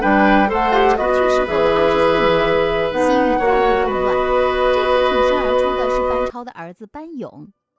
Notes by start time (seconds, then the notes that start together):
0.00 G3 D4 B4 G5
0.47 A3 A4 C5 F#5
0.72 G4
0.96 B3 F#4 B4 D#5
1.46 E3 G#4 E5
2.91 B3 D#4 F#5
3.38 A#3 F#4 C#5
3.86 B3 B4 D#5